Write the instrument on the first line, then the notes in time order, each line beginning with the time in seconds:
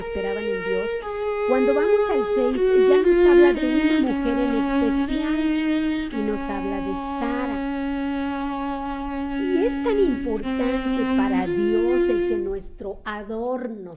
viola
0.00 A#4
1.02 G#4
2.55 F#4
3.03 F4
3.54 D#4
4.06 C#4
5.08 D#4
6.12 C#4
10.42 C4
11.45 F4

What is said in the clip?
esperaban en Dios, cuando vamos al 6 ya nos habla de una mujer en especial y nos habla de Sara. Y es tan importante para Dios el que nuestro adorno